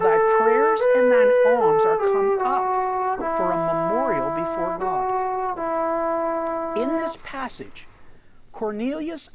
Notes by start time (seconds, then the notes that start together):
0.00 A4
0.80 B4
1.59 A4
1.99 G4
2.39 F#4
3.20 E4
4.80 F#4
5.56 E4